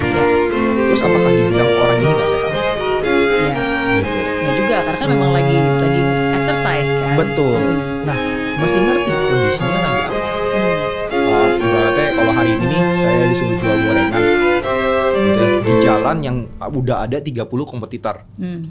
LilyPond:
<<
  \new Staff \with { instrumentName = "violin" } { \time 4/4 \tempo 4 = 119 ais'4 c''2 d''4 | dis''2 f''4 g''4 | gis''2 f''2~ | f''1 |
gis''2 fis''4 f''4 | dis''2 f''4 g''4~ | g''4 a''2 g''4 | f''4 e''4 d''4 c''4 | }
  \new Staff \with { instrumentName = "violin" } { \time 4/4 f'4. g'8 a'4 ais'4~ | ais'4 c''8 ais'8 gis'4 ais'4 | c''2 gis'2~ | gis'1~ |
gis'4 cis''4. c''8 cis''4 | c''2 gis'4 cis''4 | c''2.~ c''8 ais'8 | a'8 b'8 c''4. b'8 a'4 | }
  \new Staff \with { instrumentName = "viola" } { \time 4/4 d'4 c'4 f'2 | g'4 gis'8 fis'8 f'8 dis'8 cis'4 | dis'2 cis'2~ | cis'1 |
dis'4 f'4 fis'4 gis'4~ | gis'2 f'2 | e'4 f'2 e'4 | f'4 g'4. f'8 e'4 | }
  \new Staff \with { instrumentName = "double bass" } { \time 4/4 ais4 a4 f4 ais4 | dis4 gis4 cis'8 c'8 ais4 | gis2 cis2~ | cis2. cis'4 |
c'4 ais4 dis4 f8 fis8 | gis2 cis'8 c'8 ais4 | c'4 f2 c'4 | d'4 c'4 g4 a4 | }
>>